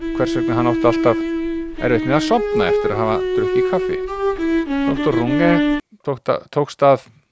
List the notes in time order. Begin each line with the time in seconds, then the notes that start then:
0.00 E4
1.77 D#4
2.34 G#4
2.91 F#4
4.08 G4
4.37 E4
4.66 C#4
4.96 D4
5.11 E4
5.25 D4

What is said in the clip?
hvers vegna hann átti alltaf erfitt með að sopna eftir að hafa drukkið kaffi. Dr. Runge tókst að